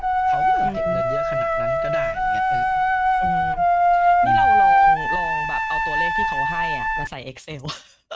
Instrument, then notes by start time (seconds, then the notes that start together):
flute
0.00 F#5
0.73 E5
2.14 F#5
3.55 F5
4.25 G5
4.95 A5